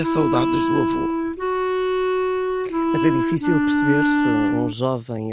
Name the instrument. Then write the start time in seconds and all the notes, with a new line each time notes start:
clarinet
0.00 E4
1.37 F#4
2.69 E4
3.40 D4